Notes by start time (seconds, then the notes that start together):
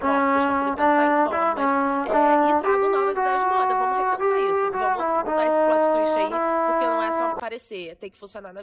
0.01 C#4
0.77 D4
1.31 E4
1.56 C#4
2.12 D4
2.63 G4
3.15 F#4
4.19 G4
4.72 F#4
4.98 E4
5.25 D#4
6.30 E4